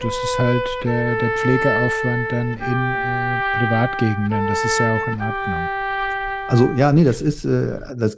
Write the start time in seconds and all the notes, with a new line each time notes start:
0.00 B4
0.85 A4
2.59 G4
4.30 A4
5.19 G4